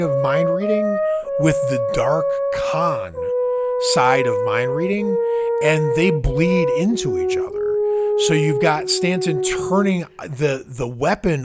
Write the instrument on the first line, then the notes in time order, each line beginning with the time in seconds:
horn
0.00 C#5
0.61 D#5
1.23 C#5
3.13 B4
4.97 A#4
6.24 B4
6.88 F#4
7.49 G#4
8.74 F#4